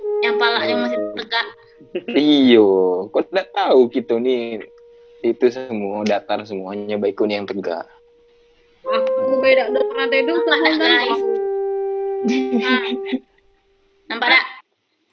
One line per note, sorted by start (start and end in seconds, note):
0.00 0.55 G#4
0.58 1.13 D#5
1.13 8.83 A#4
8.84 9.64 C5
9.64 9.91 G#4
9.91 10.74 A#4
10.76 11.01 G#4
11.01 13.22 G4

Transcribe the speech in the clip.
Yang palanya masih Hmm. tegak. Iyo, kau udah tahu gitu nih. Itu semua datar semuanya Baikuni yang tegak. Aku beda udah pernah tidur tuh Nampak tak, dan guys? tahu. Nah. Nampak tak?